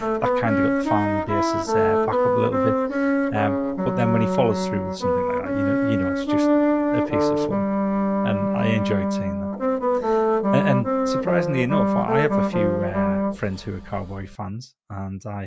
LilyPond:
\new Staff \with { instrumentName = "bassoon" } { \time 4/4 \tempo 4 = 144 a8 b8 cis'4 dis'4 e'4 | a4 b4 c'4 cis'4 | cis4 fis2. | b4 cis'2 d'4~ |
d'4 d4 g2~ | g2. c'8 b8 | a4 g4 c'4 f4 | g4 a8 g8 f4 g4 | }